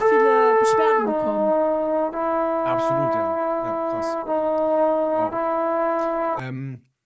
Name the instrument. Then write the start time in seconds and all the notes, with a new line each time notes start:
trombone
0.00 A4
1.06 D#4
2.12 E4
4.26 D#4
5.31 E4